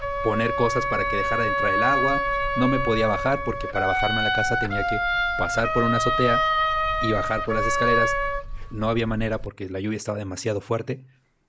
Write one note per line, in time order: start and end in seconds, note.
0.00 3.73 C#5
3.73 4.67 F#5
4.69 5.62 F5
5.62 7.47 D#5
7.47 8.41 C#5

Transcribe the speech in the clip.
poner cosas para que dejara de entrar el agua, no me podía bajar porque para bajarme a la casa tenía que pasar por una azotea y bajar por las escaleras. No había manera porque la lluvia estaba demasiado fuerte.